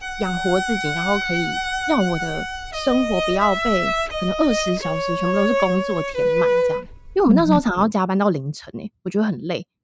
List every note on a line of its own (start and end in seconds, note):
0.00 2.72 F#5
2.72 3.40 D#5
3.40 4.08 E5
4.10 4.79 D#5
4.81 6.14 C#5
6.14 6.82 B4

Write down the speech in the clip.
养活自己，然后可以让我的生活不要被可能二十小时全部都是工作填满这样。因为我们那时候常常要加班到凌晨诶，我觉得很累，